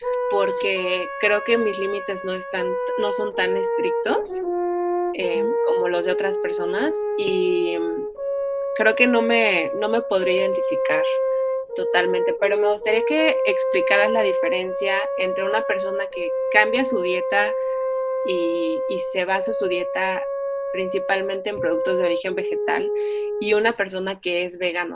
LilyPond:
\new Staff \with { instrumentName = "horn" } { \time 4/4 \tempo 4 = 81 b'4 cis''2~ cis''8 b'8~ | b'8 ais'4 gis'16 fis'16 f'4 ais'4 | gis'2. cis''4~ | cis''4.~ cis''16 c''2 ais'16~ |
ais'8. gis'8 ais'8 c''2 cis''16~ | cis''4.~ cis''16 c''2~ c''16~ | c''2 cis''2~ | cis''4 c''4 gis'2 | }